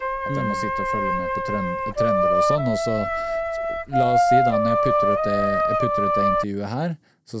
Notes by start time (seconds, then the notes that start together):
0.00 C5
1.95 D5
2.57 E5
3.91 F5
4.51 D5
5.16 D#5
5.79 D5